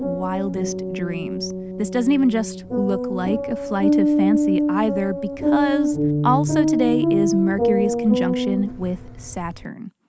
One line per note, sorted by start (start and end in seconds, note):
0.00 0.54 C#4
0.54 2.70 F#3
2.70 3.24 B3
3.25 3.79 C#4
3.79 4.85 D4
4.85 5.39 C#4
5.42 5.94 D4
5.94 6.48 D3
6.48 7.00 D#4
7.00 7.54 E4
7.58 8.09 A#3
8.09 8.63 B3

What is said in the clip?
wildest dreams. This doesn't even just look like a flight of fancy either, because also today is Mercury's conjunction with Saturn.